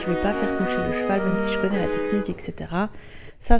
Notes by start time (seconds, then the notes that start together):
0.00 B3 D#4 D#5
0.07 F#4
0.30 A#3 C#4
0.61 B3
0.89 G#4
1.13 G3 A#3 A#4
1.71 G#3 D#4 G#4 B4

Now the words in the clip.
je vais pas faire coucher le cheval même si je connais la technique, etc. Ça,